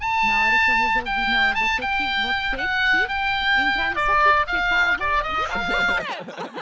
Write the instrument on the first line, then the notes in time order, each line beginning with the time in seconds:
oboe
0.00 A5
1.05 G5
1.54 A5
1.81 G5
2.57 F#5
3.08 G5
3.95 D5
4.47 F5
4.99 D5
5.23 D#5
5.50 F5